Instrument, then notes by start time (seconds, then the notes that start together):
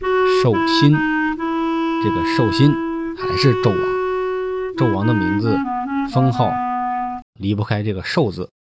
clarinet
0.01 F#4
0.50 E4
0.90 D#4
1.36 E4
3.17 F#4
4.74 E4
4.97 D#4
5.41 C#4
5.63 B3
5.85 C#4
6.10 A#3
6.31 B3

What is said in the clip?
寿辛。这个寿辛还是纣王，纣王的名字封号离不开这个寿字，